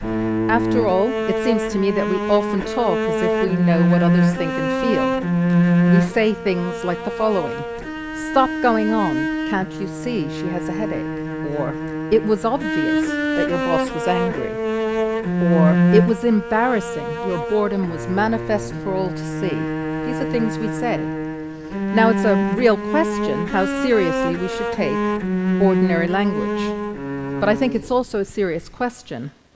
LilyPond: \new Staff \with { instrumentName = "cello" } { \time 4/4 \tempo 4 = 69 a,4 a4 gis4 a4 | f4 c'4 f4 ais4~ | ais4 dis'2 dis4~ | dis2~ dis8 dis'8 d'8 c'8 |
ais8 a4 f4 ais4.~ | ais8 ais,4 dis2~ dis8~ | dis4 g4 gis4 cis'8 c'8 | ais8 gis8 fis4 gis4 cis4 | }